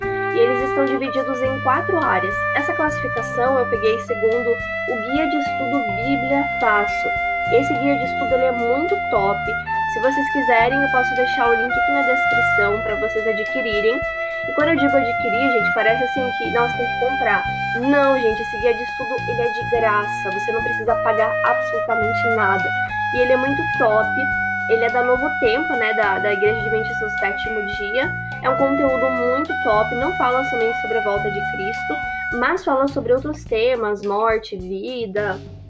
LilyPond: \new Staff \with { instrumentName = "trumpet" } { \time 4/4 \tempo 4 = 59 g'4 d''2. | e''4 f''2.~ | f''4. a''4 g''4 f''8~ | f''8 e''2 f''4 g''8~ |
g''4. gis''2~ gis''8~ | gis''8 dis''4 f''8 fis''8 gis''4 fis''8~ | fis''1 | e''4 fis''2. | }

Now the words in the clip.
E eles estão divididos em quatro áreas. Essa classificação eu peguei segundo o Guia de Estudo Bíblia Fácil, esse guia de estudo ele é muito top. Se vocês quiserem, eu posso deixar o link aqui na descrição para vocês adquirirem. E quando eu digo adquirir, gente, parece assim que nós tem que comprar. Não, gente, esse guia de estudo ele é de graça. Você não precisa pagar absolutamente nada. E ele é muito top. Ele é da Novo Tempo, né, da, da Igreja Adventista do Sétimo Dia. É um conteúdo muito top, não fala somente sobre a volta de Cristo, mas fala sobre outros temas, morte, vida,